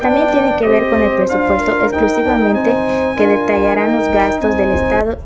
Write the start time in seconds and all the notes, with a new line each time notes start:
0.00 B3 D4 D5 G5
0.62 C4 G4 C5 D#5
1.29 D4 F4 F5
1.58 A#4
1.91 D#4 G5
2.23 D4
2.40 D#4
2.53 C4 C5 G#5
3.15 D4 F4 A#4
3.77 D#4 G5
4.40 C4 C5 G#5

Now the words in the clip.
también tiene que ver con el presupuesto exclusivamente que detallarán los gastos del Estado